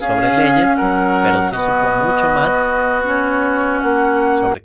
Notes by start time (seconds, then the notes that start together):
0.00 C#4 G#4 F5
0.75 F#3 A#4 F#5
1.51 B3 F#4 D#5
3.04 C#4 C#5
3.79 A#3 F#5